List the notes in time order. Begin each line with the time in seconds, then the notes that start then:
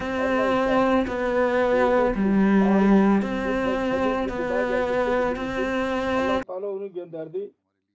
0.00 C4
1.07 B3
2.15 G3
3.21 C4
4.29 B3
5.36 C4